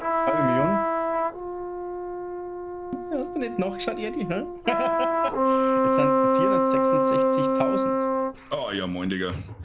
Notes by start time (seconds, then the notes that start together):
0.00 E4
1.33 F4
4.65 E4
5.34 C4